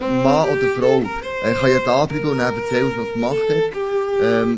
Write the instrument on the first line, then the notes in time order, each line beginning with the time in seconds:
violin
0.00 C4
0.42 G4
0.80 A4
1.04 A#4
1.22 C5
2.08 A#4
3.30 A4
3.73 G4